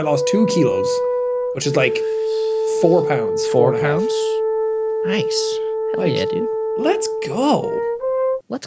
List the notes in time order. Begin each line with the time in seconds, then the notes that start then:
0.00 B4
1.62 A4
7.60 A#4
8.00 C5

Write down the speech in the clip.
lost two kilos, which is like four pounds. Four pounds. Nice. Hell Like- yeah, dude. Let's go. Let's